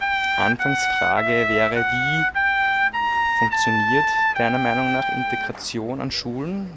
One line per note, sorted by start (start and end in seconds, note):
0.00 0.57 G5
0.58 1.16 F#5
1.16 1.74 E5
1.74 2.33 F#5
2.34 2.92 G5
2.92 3.50 A#5
3.50 4.34 A5
4.34 5.51 G5